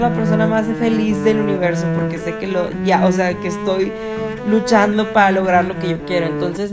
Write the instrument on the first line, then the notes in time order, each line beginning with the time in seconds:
cello
0.01 E3
0.55 D#3
1.09 D3
1.60 E3
2.18 A3
2.44 G#3
2.72 F#3
3.27 G#3
3.83 A3
4.37 B3
4.93 A3
5.17 G3
5.45 F#3
5.73 E3
5.99 D3